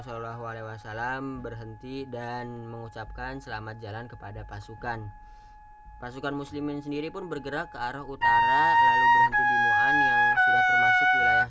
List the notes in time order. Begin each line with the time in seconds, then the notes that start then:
0.00 G#5
8.20 A#5
9.31 G#5
10.35 F#5